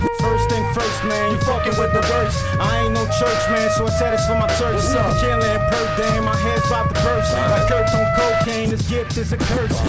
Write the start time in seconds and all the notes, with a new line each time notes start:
0.00 A#4
0.79 C#5
1.54 D#5
2.32 C#5
3.07 D#5
3.87 E5
4.61 D#5
6.14 C#5
6.92 D#5
7.68 E5